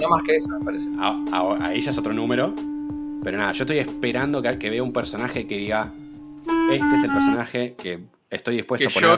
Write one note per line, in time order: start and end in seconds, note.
0.00 6.43 D4
6.46 6.76 E4
6.77 7.05 D4
7.05 7.36 C#4